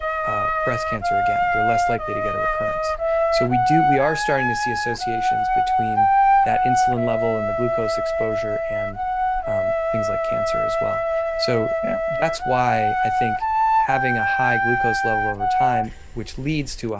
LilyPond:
\new Staff \with { instrumentName = "flute" } { \time 4/4 \tempo 4 = 121 dis''2 f''2 | dis''2 e''4 fis''4 | gis''2 fis''2 | g''4 fis''4 e''2~ |
e''2 fis''4 e''4~ | e''1~ | e''4 fis''2 a''4 | g''2. fis''4 | }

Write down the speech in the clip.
uh, breast cancer again. They're less likely to get a recurrence. So we do, we are starting to see associations between that insulin level and the glucose exposure and um, things like cancer as well. So yeah. that's why I think having a high glucose level over time, which leads to a